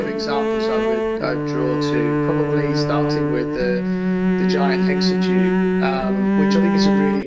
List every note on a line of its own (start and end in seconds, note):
0.00 1.20 A3
1.20 3.59 D3
3.59 5.99 F#3
6.00 7.20 G3